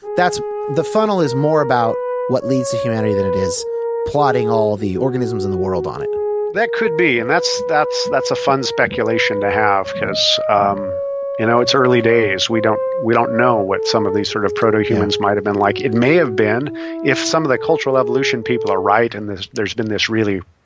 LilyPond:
\new Staff \with { instrumentName = "horn" } { \time 4/4 \tempo 4 = 101 gis'2 ais'4 b'4 | cis''4 b'4 ais'4 gis'4 | fis'2 gis'4 ais'4 | b'2~ b'8 ais'8 b'4~ |
b'8 cis''8 dis''4 cis''2~ | cis''4 c''4 cis''4 a'4 | gis'2 fis'2 | e'4. a'8 gis'4 a'4 | }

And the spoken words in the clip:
That's the funnel is more about what leads to humanity than it is plotting all the organisms in the world on it. That could be, and that's that's that's a fun speculation to have because um, you know it's early days. We don't we don't know what some of these sort of proto humans yeah. might have been like. It may have been if some of the cultural evolution people are right, and this, there's been this really